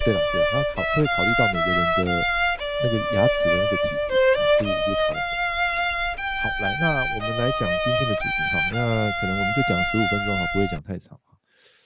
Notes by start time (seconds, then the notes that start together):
0.00 D5
0.76 E5
1.04 F5
1.54 E5
2.06 F5
2.59 D5
4.09 C5
4.34 D5
4.64 D#5
5.14 F5
6.17 G5
7.20 D#5
8.19 G5
8.73 F5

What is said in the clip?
对了对了，他考会考虑到每个人的那个牙齿的那个体质啊，这也是考量的。好，来，那我们来讲今天的主题哈，那可能我们就讲十五分钟哈，不会讲太长哈。